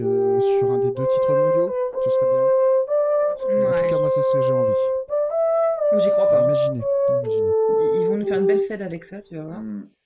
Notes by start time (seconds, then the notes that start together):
0.00 G4
0.95 C5
1.67 B4
1.94 C5
2.87 D5
3.38 C5
5.08 D5
5.30 E5
5.78 D5
6.79 C#5
7.23 A4
8.22 G4